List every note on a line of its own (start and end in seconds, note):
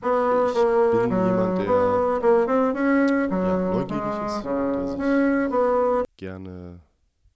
0.02 0.54 B3
0.54 1.09 A#3
1.09 1.64 F#3
1.65 2.20 B3
2.21 2.46 A#3
2.46 2.73 C4
2.73 3.28 C#4
3.30 3.85 F#3
3.89 4.43 G#3
4.43 4.97 C#3
4.97 5.49 C#4
5.49 6.05 B3